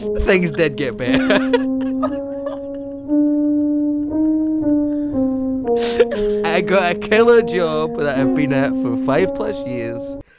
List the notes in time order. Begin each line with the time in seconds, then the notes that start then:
0.00 G#3
1.05 C4
2.06 C#4
3.07 D4
4.10 D#4
4.61 D4
5.12 C4
5.63 A#3
6.12 G#3
7.14 A#3
8.14 C4
9.18 C#4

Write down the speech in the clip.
Things did get better. I got a killer job that I've been at for five plus years,